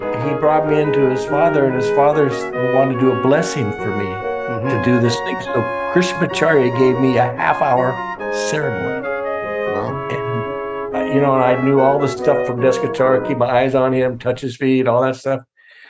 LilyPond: <<
  \new Staff \with { instrumentName = "trumpet" } { \time 4/4 \tempo 4 = 143 gis'4. ais'8 b'4 ais'4 | b'4 cis''8 dis''16 e''16 dis''4 cis''4 | fis''2. gis''4 | ais''4 gis''2 ais''4~ |
ais''4. gis''4 ais''4 gis''8~ | gis''8 fis''4 f''8 dis''4. cis''8~ | cis''2 dis''4 e''4 | fis''8 e''8 dis''4 cis''4 b'4 | }
  \new Staff \with { instrumentName = "horn" } { \time 4/4 dis'4 gis'8 g'8 gis'4 g'4 | gis'4 fis'2.~ | fis'8 gis'8 ais'4 cis''2~ | cis''1~ |
cis''2.~ cis''8 c''8~ | c''8 cis''8 dis''8 cis''4 c''4 gis'8~ | gis'1 | fis'2~ fis'8 e'8 dis'4 | }
  \new Staff \with { instrumentName = "trombone" } { \time 4/4 b8 cis'8 dis'2.~ | dis'4 cis'4 b4 cis'4~ | cis'4 fis'2 f'4 | fis'4 f'2 fis'4 |
f'8 fis'4 f'4 fis'8 f'8 dis'8~ | dis'8 ais'4 gis'4. fis'8 e'8~ | e'2 dis'4 cis'4~ | cis'4 b4 ais4 b8 dis'8 | }
  \new Staff \with { instrumentName = "tuba" } { \time 4/4 gis8 ais8 b8 ais8 gis4 dis4 | gis4 ais4 b2 | ais4 fis4 ais4 b8 cis'8 | ais8 fis8 cis'2 fis4 |
gis16 dis'16 ais8 b8 cis'4 fis4 gis8~ | gis8 ais8 c'8 cis'4 gis4 cis8~ | cis4 cis'4 c'4 cis'4 | ais4 b4 fis4 gis8 fis8 | }
>>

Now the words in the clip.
he brought me into his father, and his father wanted to do a blessing for me mm-hmm. to do this thing. So Krishnamacharya gave me a half hour ceremony. Wow. And, uh, you know, and I knew all the stuff from Desikachar, keep my eyes on him, touch his feet, all that stuff.